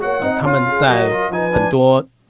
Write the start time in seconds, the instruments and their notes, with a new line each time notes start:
0.00 tuba A#3, trombone F#4, horn C#5, trumpet F#5
0.21 tuba C4, trombone D#4, horn D#5
0.43 tuba C#4, trombone F4, horn C#5, trumpet F5
0.67 horn G#4
0.88 tuba F#3, trombone F#4, horn A#4, trumpet D#5
1.11 trombone F4
1.29 tuba F3, trombone D#4, horn B4, trumpet G#5
1.51 trombone D4